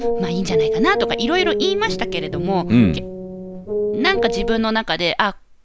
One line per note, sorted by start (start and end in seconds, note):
0.00 0.46 A#3
0.49 0.93 A3
0.93 1.37 A#3
1.37 1.83 G#3
1.85 2.32 F#3
2.32 2.77 F3
2.77 3.67 F#3
3.67 4.13 G#3
4.13 4.59 A#3